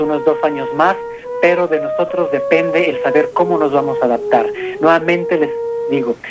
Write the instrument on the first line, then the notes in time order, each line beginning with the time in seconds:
horn
0.01 A#4
1.23 B4
1.66 D#5
2.07 C#5
2.90 B4
3.32 G#4
3.71 A#4
4.15 G#4
4.55 F#4
4.74 G#4
4.97 A#4